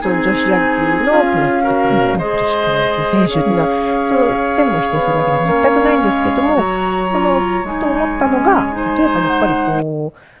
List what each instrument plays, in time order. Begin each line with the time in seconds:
0.00 bassoon C4, clarinet D#4, oboe G#4, flute G#5
1.08 bassoon C#4, clarinet F4, flute F5
1.62 clarinet F#4, oboe A#4
2.18 bassoon G#3, clarinet G#4, oboe C5, flute D#5
3.27 bassoon C#4, oboe C#5, flute F5
4.92 bassoon B3
5.44 bassoon A#3, clarinet C#4
6.01 bassoon G#3
6.53 bassoon F#3, clarinet F#4, flute A#5
7.09 clarinet F4
7.63 bassoon G#3, clarinet D#4, flute G#5
8.19 clarinet C#4
8.72 clarinet D#4, oboe C5
9.27 flute F#5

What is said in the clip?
その女子野球のプロあの、うんうん。女子プロ野球選手っていうのは、その全部を否定するわけでは全くないんですけどもそのふと思ったのが例えばやっぱりこ